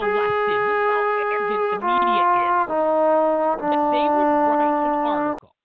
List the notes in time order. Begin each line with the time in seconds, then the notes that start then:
0.01 G#4
1.81 F4
2.68 D#4
3.58 D4